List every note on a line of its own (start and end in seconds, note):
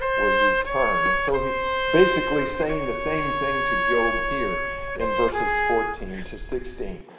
0.00 0.65 C5
0.65 1.31 C#5
1.32 2.65 C5
2.68 4.99 C#5
4.99 5.32 C5
5.32 5.98 G#4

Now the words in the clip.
will you turn? And so he's basically saying the same thing to Job here in verses 14 to 16.